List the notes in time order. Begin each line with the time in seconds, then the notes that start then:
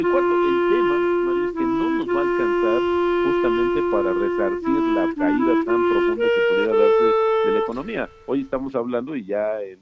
0.00 F4
1.52 E4
2.05 F4
4.61 E4
5.16 D4
5.38 E4
5.65 F4
6.16 A#4
6.68 A4